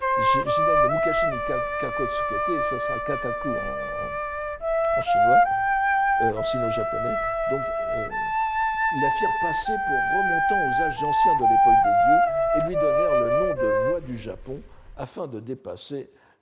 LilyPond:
\new Staff \with { instrumentName = "flute" } { \time 4/4 \tempo 4 = 137 c''4 d''4 e''4 d''4~ | d''1~ | d''2~ d''8 e''4 f''8~ | f''8 g''2 e''4.~ |
e''2~ e''8 a''4.~ | a''2 g''2~ | g''4 a''4 g''4 f''4 | e''4 d''2 c''4 | }